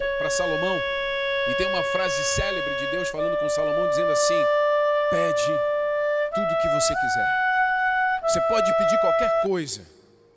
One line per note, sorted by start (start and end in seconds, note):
0.00 3.16 C#5
3.16 6.31 D5
6.31 6.94 E5
6.94 8.20 F#5
8.21 9.46 E5